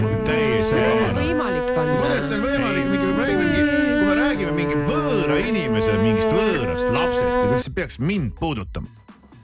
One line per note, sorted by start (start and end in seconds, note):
0.00 1.08 A3
1.08 2.17 B3
2.18 3.26 C#4
3.26 4.34 D4
4.34 5.43 D3
5.44 6.54 A3
6.56 7.62 B3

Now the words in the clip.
täiesti. kuidas see võimalik on? kuidas see on võimalik, mingi, me räägime mingi, kui me räägime mingi võõra inimese mingist võõrast lapsest ja kuidas see peaks mind puudutama?